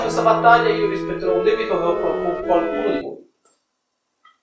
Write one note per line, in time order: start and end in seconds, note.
0.00 1.21 E3
0.00 1.82 E4
0.00 1.23 G#4
0.00 1.20 B4
1.21 1.80 A3
1.21 2.44 A4
1.21 1.84 C#5
1.80 2.10 G#3
1.80 2.43 F#4
1.80 2.42 D#5
2.10 2.41 F#3
2.41 3.01 G#3
2.41 2.71 E4
2.41 3.01 B4
2.41 3.01 E5
2.71 3.01 D4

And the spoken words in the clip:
questa battaglia io rispetterò un debito che ho con qualcuno di voi.